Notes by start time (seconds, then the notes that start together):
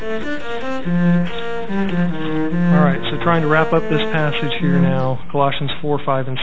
0.00 A3
0.23 D4
0.40 A#3
0.61 C4
0.84 F3
1.27 A#3
1.68 G3
1.90 F3
2.09 D#3
2.51 F3
2.94 A#2
3.35 A#3
3.76 A3
4.19 A#3
4.59 F3